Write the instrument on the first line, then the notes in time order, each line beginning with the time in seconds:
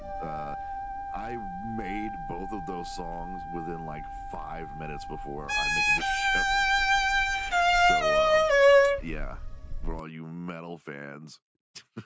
violin
0.00 G5
5.49 G#5
6.00 G5
7.51 F5
8.01 D#5
8.49 C#5